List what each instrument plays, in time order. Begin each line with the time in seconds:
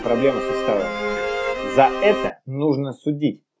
0.00 cello C4, viola G4, violin C5 D#5
0.78 cello G#3, viola G#4, violin F5
1.19 cello A#3
1.54 cello C4, viola G4, violin D#5